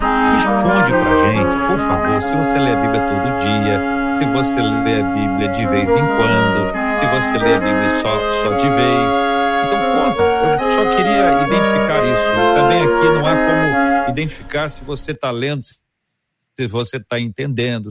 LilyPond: <<
  \new Staff \with { instrumentName = "flute" } { \time 4/4 \tempo 4 = 136 gis'4 ais'4 c''4 cis''4 | dis''4 f''2.~ | f''1~ | f''2~ f''16 dis''4.~ dis''16~ |
dis''2.~ dis''16 f''8.~ | f''2. fis''4 | gis''8 fis''8 f''4 dis''2 | f''4 cis''4 dis''4 f''4 | }
  \new Staff \with { instrumentName = "oboe" } { \time 4/4 dis'4. f'8 g'4 gis'4~ | gis'1~ | gis'1~ | gis'4~ gis'16 ais'2 gis'8.~ |
gis'8. g'8 gis'4 c''4 cis''8.~ | cis''1 | dis''4. cis''4. c''4~ | c''4 ais'4 gis'2 | }
  \new Staff \with { instrumentName = "clarinet" } { \time 4/4 c'4 ais4 dis'4 cis'4~ | cis'8 c'8 cis'2.~ | cis'1~ | cis'2.~ cis'16 c'8 ais16~ |
ais16 c'8 cis'8 dis'4 gis'4.~ gis'16~ | gis'2. ais'4 | gis'2 ais'4 gis'4 | f'2 dis'4 cis'4 | }
  \new Staff \with { instrumentName = "bassoon" } { \time 4/4 gis4 g4 f8 dis8 f8 cis8 | gis4 cis2.~ | cis1~ | cis16 cis'8 c'8 ais8 gis8 fis4 gis8.~ |
gis8. ais8 c'4 gis4 cis'8.~ | cis'2~ cis'16 c'8. ais4 | c'4 cis'4 g4 gis4 | a4 ais4 c'4 cis'4 | }
>>